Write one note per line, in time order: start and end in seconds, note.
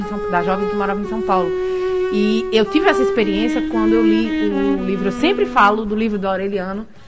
0.00 1.03 G#4
1.03 2.63 F#4
2.65 3.18 G4
3.18 3.71 D#4
3.72 4.24 E4
4.24 4.51 D#4
4.51 4.77 C#4
4.77 5.83 B3